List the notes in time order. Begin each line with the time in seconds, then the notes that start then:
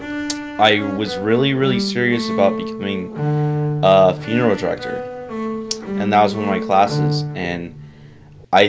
0.00 D4
0.76 C#4
1.05 B3
1.28 A3
1.60 G3
2.11 A3
3.16 D3
4.23 D4
4.77 B3
5.29 A3
5.85 G3
6.34 A3
6.89 D3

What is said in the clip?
I was really really serious about becoming a funeral director, and that was one of my classes. And I